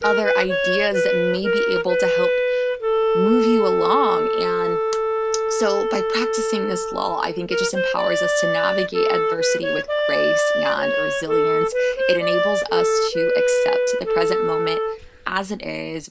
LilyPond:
\new Staff \with { instrumentName = "clarinet" } { \time 4/4 \tempo 4 = 128 ais'8 b'8 cis''4 b'4 ais'4 | b'2 a'2~ | a'1~ | a'1 |
ais'8 c''8 d''2 a'4 | b'8 cis''8 d''2 cis''4 | a'4 b'8 c''8 d''4 a'4 | b'2 a'2 | }